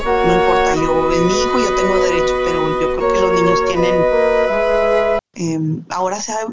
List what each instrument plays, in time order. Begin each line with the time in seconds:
0.00 bassoon A#3, viola F#4 C#5, flute F#5
0.75 bassoon B3, viola B4, flute D#5
2.99 bassoon A#3, viola C#5, flute C#5
3.74 bassoon B3, viola B4, flute D#5
4.10 bassoon A#3
4.46 bassoon G#3, viola G#4, flute E5